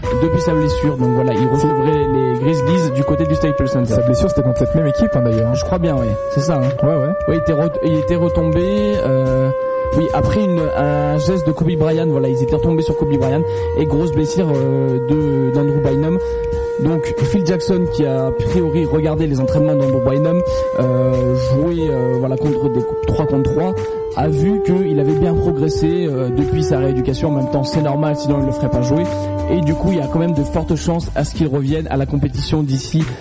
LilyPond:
\new Staff \with { instrumentName = "horn" } { \time 4/4 \tempo 4 = 62 b'4 a'4. b'8 cis''4 | d''2 cis''4 d''4 | c''1 | ais'1~ |
ais'1 | c''2~ c''8 ais'8 a'4~ | a'4 g'2 fis'4 | d'1 | }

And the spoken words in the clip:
depuis sa blessure. Donc voilà, il recevrait les, les Grizzlies du côté du Staples Center. Sa blessure, c'était contre cette même équipe hein, d'ailleurs. Je crois bien, ouais. C'est ça. Hein. Ouais, ouais. Ouais, il était, re- il était retombé. Euh, oui, après un geste de Kobe Bryant, voilà, ils étaient retombés sur Kobe Bryant et grosse blessure euh, de d'Andrew Bynum. Donc Phil Jackson qui a a priori regardé les entraînements d'Andrew Bynum euh, jouer euh, voilà contre des 3 contre 3 a vu qu'il avait bien progressé euh, depuis sa rééducation. En même temps, c'est normal, sinon il ne le ferait pas jouer. Et du coup, il y a quand même de fortes chances à ce qu'il revienne à la compétition d'ici